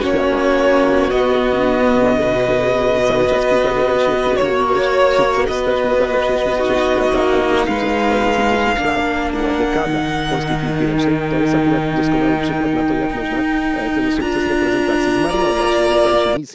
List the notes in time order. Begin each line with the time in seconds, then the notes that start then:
0.00 A#3 C#4 F#4 C#5
1.10 B3 D#5
2.19 B2 F#4 B4
3.26 B3
4.36 A#3 C#5
5.47 B3 B4 D#5
6.56 D#4 F#4
7.12 A#3
7.65 G#3 B4 F5
8.76 A#3 D4 A#4
9.34 F#5
9.82 D#3 D#4
10.95 G5
13.10 D#4
14.20 D4 F4 A#5
15.29 A#3 D5